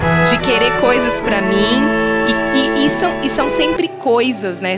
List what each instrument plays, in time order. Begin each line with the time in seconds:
0.00 double bass E3, cello B3, oboe G#4, violin E5
0.39 double bass F#3, cello F#4, oboe A4, violin D5
0.81 double bass G#3, cello E4, oboe B4
1.23 double bass A3, oboe A4, violin C#5
3.34 double bass G#3, oboe B4, violin B4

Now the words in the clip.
de querer coisas para mim. E, e, e, são, e são sempre coisas, né?